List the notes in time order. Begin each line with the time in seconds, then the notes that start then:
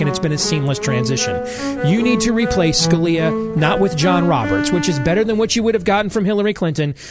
0.00 F#3
0.42 G#3
0.81 A3
1.17 B3
1.57 C#4
1.76 B3
2.00 A3
2.39 B3
2.79 E3
3.19 A3
3.59 B3
4.00 C#4
4.41 D4